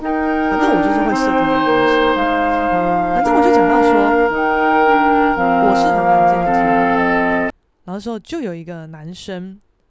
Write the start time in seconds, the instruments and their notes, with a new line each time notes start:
0.00 bassoon D#4, clarinet D#4, oboe A#4, flute G5
0.57 bassoon D4
1.09 bassoon C4, oboe C5
1.64 bassoon A#3
2.15 bassoon G#3, flute F5
2.70 bassoon F3
3.21 bassoon A#3, clarinet D4, oboe A#4
4.29 bassoon D#3, clarinet D#4
4.35 flute G5
4.86 clarinet D4
5.35 bassoon F3, clarinet C4, flute F5
5.93 clarinet A#3
6.45 clarinet C4, oboe A4
6.97 flute D#5